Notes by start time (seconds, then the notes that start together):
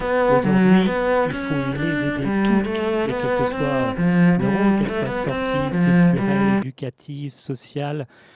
0.00 B3
0.43 F#3
0.86 B3
1.31 C#4
1.76 D4
2.24 G3
2.65 A3
3.09 B3
3.51 C4
3.97 F3
4.40 G3
4.88 A3
5.06 B3
5.28 C4
5.71 F3
6.18 G3